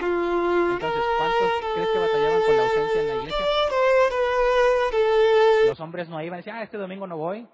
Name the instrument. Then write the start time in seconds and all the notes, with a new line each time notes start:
violin
0.00 F4
0.80 A#4
1.61 A4
3.30 D5
3.70 C5
4.10 B4
4.91 A4